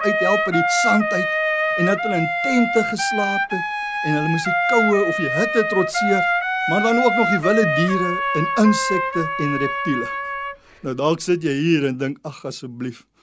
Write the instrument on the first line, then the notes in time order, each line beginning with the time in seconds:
trumpet
0.00 D#5
0.51 F5
0.99 D#5
1.97 F5
2.97 G5
3.49 G#5
4.45 F5
4.92 D#5
5.93 F5
6.41 F#5
6.90 F5
7.42 D#5
7.88 C#5
8.63 C5
9.11 C#5